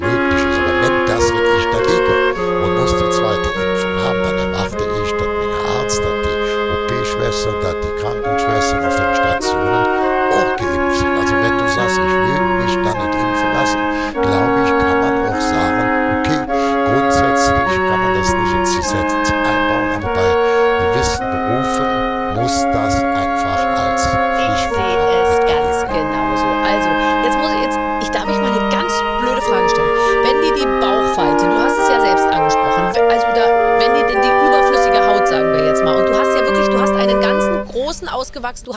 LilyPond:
<<
  \new Staff \with { instrumentName = "flute" } { \time 4/4 \tempo 4 = 51 cis''2. dis''4~ | dis''2. f''4 | fis''4 gis''4 ais''4 gis''4 | fis''2 f''4 ais''4 |
gis''4 fis''2 f''4~ | f''4 fis''4 gis''2 | ais''2 gis''4 g''4 | f''4 g''8 f''8 dis''4 d''4 | }
  \new Staff \with { instrumentName = "oboe" } { \time 4/4 gis'4 ais'8 c''8 cis''2 | c''2. cis''8 c''8 | ais'8 c''8 cis''2 c''4 | cis''4 gis'4 cis''2 |
c''4 cis''4 dis''4 cis''4~ | cis''2 c''2 | dis''4 d''4 dis''8 ais'4 c''8 | d''2~ d''8 c''4 b'8 | }
  \new Staff \with { instrumentName = "clarinet" } { \time 4/4 f'4. fis'8 gis'4 ais'4 | gis'1 | fis'4 f'4 fis'8 f'8 dis'4 | cis'4 dis'4 gis'4 fis'8 f'8 |
dis'4 ais'4 gis'2~ | gis'4 ais'4 dis'2 | ais'4 gis'8 g'4 f'8 g'8 a'8 | ais'8 gis'8 g'2. | }
  \new Staff \with { instrumentName = "bassoon" } { \time 4/4 cis'8 c'8 ais4 f4 fis4 | gis2. cis'4 | dis'4 cis'4 fis4 gis4 | ais4 c'4 cis'4 fis4 |
gis4 ais4 c'4 cis'4 | c'4 ais4 gis2 | g8 gis8 ais4 c'8 d'8 dis'4 | ais4 b4 c'4 g4 | }
>>